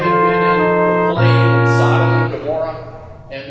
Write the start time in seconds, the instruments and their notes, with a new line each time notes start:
0.00 tuba F3, trombone F4, horn A4, trumpet C5
0.58 trombone D#4
1.16 tuba A#2, trombone C#4, horn F4, trumpet A#4